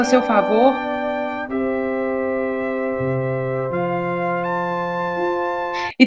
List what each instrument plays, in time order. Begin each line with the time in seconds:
0.00 tuba B3, trombone D4, horn D5, trumpet G5
1.48 tuba C4, trombone G4, horn C5, trumpet E5
2.99 tuba C3
3.69 tuba F3, trombone F4, trumpet F5
4.44 trumpet A5
5.16 tuba F4